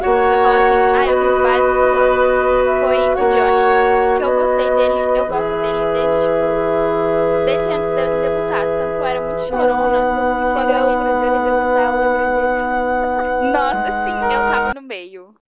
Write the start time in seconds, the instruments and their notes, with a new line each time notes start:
0.00 bassoon A#3, clarinet F#4, oboe C#5, flute F#5
1.05 bassoon B3, oboe B4, flute D#5
2.65 flute E5
3.14 bassoon A#3, oboe C#5, flute F#5
4.20 bassoon B3, oboe B4, flute D#5
5.28 bassoon E3, clarinet G#4, flute E5
9.47 bassoon B3, clarinet D#4, flute F#5
13.72 bassoon G#3
14.21 oboe A#4